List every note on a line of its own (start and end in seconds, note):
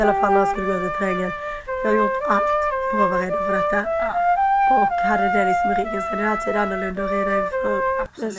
0.01 0.54 G4
0.54 1.63 D5
1.66 2.20 C5
2.20 2.70 D5
2.70 3.25 C5
3.28 3.83 D5
3.83 4.10 E5
4.12 4.36 F5
4.36 4.89 G5
4.89 5.84 F5
5.84 6.93 E5
6.95 7.50 D5
7.51 8.06 C5